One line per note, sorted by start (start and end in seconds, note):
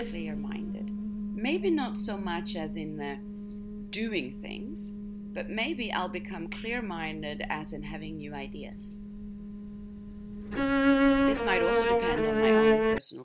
0.00 10.54 G#3
10.56 11.36 C#4
11.36 12.16 A#3
12.16 12.97 A3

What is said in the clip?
clear minded. Maybe not so much as in the doing things, but maybe I'll become clear minded as in having new ideas. This might also depend on my own personal